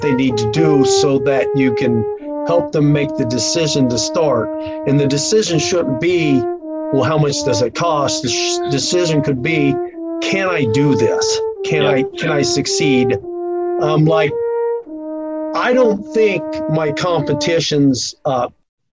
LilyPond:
\new Staff \with { instrumentName = "horn" } { \time 4/4 \tempo 4 = 109 ais'8 gis'8 g'4 gis'2 | d'4 dis'2.~ | dis'2 f'8 dis'8 f'4 | dis'4~ dis'16 d'8. dis'4 f'4 |
dis'4 f'4 e'4 a'4~ | a'4 g'4 f'4 g'4 | f'4. gis'8 ais'4 dis'4~ | dis'8 d'8 dis'2 d'4 | }